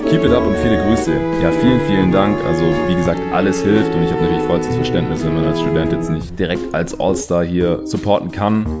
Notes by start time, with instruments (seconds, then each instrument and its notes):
0.00 tuba A3, viola C#4, flute E4, violin C#5
0.52 viola D#4, flute F#4
1.03 tuba E3, viola E4, flute G#4, violin B4
1.55 tuba D3
2.06 tuba C#3, viola F4, violin C#5
3.11 tuba F#3, viola C#4, violin A4
3.62 tuba E3, flute F#4
4.15 tuba D#3, viola B3
4.68 tuba B2
5.18 tuba E3, flute E4, violin G#4